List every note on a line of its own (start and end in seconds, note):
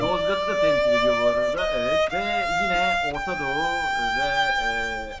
0.00 1.55 D5
1.58 2.09 D#5
2.09 3.13 F5
3.14 5.20 G5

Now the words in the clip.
Yozgat'ı da temsil ediyor bu arada evet ve yine Orta Doğu ve e,